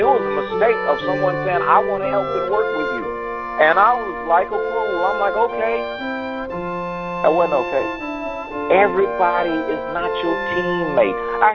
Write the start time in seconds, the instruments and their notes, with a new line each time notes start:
0.00 tuba G3, trombone G4, horn B4, oboe D5
0.48 tuba F#3, horn A4, trombone A4
0.73 horn B4
0.99 tuba D3, trombone G4, horn C5
1.26 trombone F#4
1.50 tuba G3, trombone G4, horn B4
2.00 tuba C4, horn C5, oboe E5
2.26 tuba A#3
2.48 tuba A3, trombone F4, oboe F5
3.01 tuba A#3, horn A#4, oboe D5
4.49 tuba A3, horn C5, oboe F5
5.47 tuba A#3, horn D5, oboe G5
5.98 tuba C4, trombone E4, horn C5
6.49 tuba F3, trombone F4, oboe A5
7.51 tuba F4
7.78 tuba E4
7.99 tuba D4, trombone E4, horn E5
8.23 tuba C#4
8.47 tuba D4, trombone F4, horn A4
8.76 tuba C4
8.98 tuba A#3, horn D5, oboe G5
9.47 trombone E4, horn C5
9.99 tuba A3, trombone F4, oboe A5
10.24 tuba G3
10.50 tuba F3
11.01 tuba A#3, horn A#4, oboe D5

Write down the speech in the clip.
it was a mistake of someone saying, I want to help and work with you. And I was like a fool. I'm like, okay. That wasn't okay. Everybody is not your teammate. I